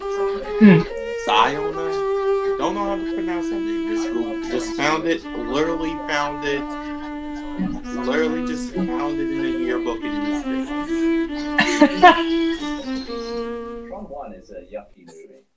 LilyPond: \new Staff \with { instrumentName = "viola" } { \time 4/4 \tempo 4 = 138 g'4 gis'4 ais'4. gis'8 | g'2 e'2~ | e'1 | d'1~ |
d'2 b2 | e'2. d'4 | c'8 d'8 e'4 d'2 | e'4 d'8 c'8 ais2 | }